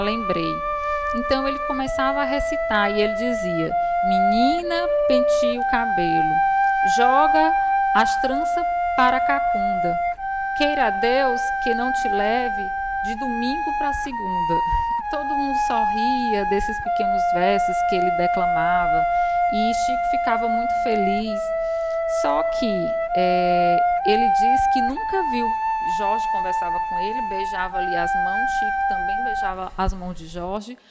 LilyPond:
\new Staff \with { instrumentName = "flute" } { \time 4/4 \tempo 4 = 65 d''2 e''2 | f''4 d''4 g''2~ | g''4 f''2 g''4~ | g''2~ g''16 gis''4 ais''8.~ |
ais''16 gis''2 f''4.~ f''16~ | f''2. e''4~ | e''4 f''4 g''4 a''4~ | a''2 g''2 | }